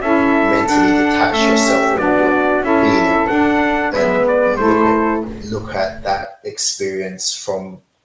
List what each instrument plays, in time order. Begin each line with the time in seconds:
0.00 double bass C#4, saxophone E4, flute A4, trumpet E5
0.66 saxophone D4, double bass D4, trumpet F#5
1.31 double bass A3, saxophone C#4, trumpet E5
1.66 flute G4
1.98 double bass B3, saxophone D4, flute F#4, trumpet D5
2.61 double bass C#4, saxophone E4, flute A4, trumpet E5
3.27 saxophone D4, double bass D4, trumpet F#5
3.90 double bass G#3, saxophone B3, flute B4, trumpet E5
4.27 trumpet D5
4.56 double bass A3, saxophone E4, flute A4, trumpet C5